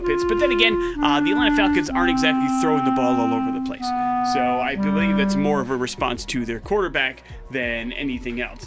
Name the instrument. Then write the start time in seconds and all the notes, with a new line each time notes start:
clarinet
0.00 F4
0.93 D4
1.87 C4
3.77 B3
4.71 G3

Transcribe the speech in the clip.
Pitts. But then again, uh, the Atlanta Falcons aren't exactly throwing the ball all over the place. So I believe that's more of a response to their quarterback than anything else.